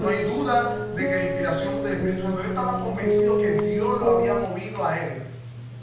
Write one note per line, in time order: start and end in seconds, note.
0.00 0.99 G#3
0.99 1.99 C#4
2.01 3.00 F#3
3.00 4.00 G#3
4.01 4.45 A#3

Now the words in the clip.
No hay duda de que la inspiración del Espíritu Santo, él estaba convencido que Dios lo había movido a él